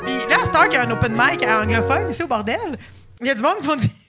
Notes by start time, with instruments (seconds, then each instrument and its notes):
0.00 tuba F#3, trombone F#4, horn A#4, trumpet D#5
0.26 tuba F3, trumpet C#5
0.53 tuba D#3, horn B4, trumpet B4
0.81 tuba B2, horn D#4, trumpet A#4
1.08 tuba C#3, trombone C#4, horn F4, trumpet G#4
1.37 trombone B3
1.60 tuba F#2, trombone A#3, horn C#4, trumpet F#4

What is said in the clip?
Puis là, à cette heure qu'il y a un open mic à anglophone, ici au bordel, il y a du monde qui m'ont dit